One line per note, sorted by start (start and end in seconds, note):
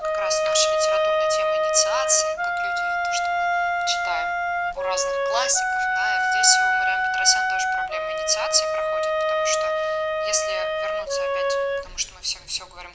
0.00 2.36 D#5
2.36 4.73 F5
4.75 5.53 C#5
5.53 7.89 F#5
7.89 11.05 D#5
11.06 11.85 C#5